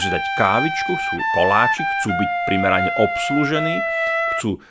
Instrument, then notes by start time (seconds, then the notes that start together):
trumpet
0.00 G5
1.18 A5
1.77 G5
2.08 F5
3.53 E5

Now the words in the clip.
si dať kávičku, chcú koláčik, chcú byť primerane obslužení, chcú